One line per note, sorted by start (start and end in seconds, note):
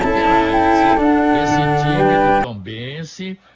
0.00 0.98 C#4
0.00 0.97 E4
0.00 1.94 A4
0.00 0.48 A5
0.51 1.00 G5
0.97 2.42 D4
0.97 1.46 D4
0.97 1.98 F#5
1.48 1.96 D3
1.94 2.44 G3
1.94 2.42 B4
1.94 2.44 G5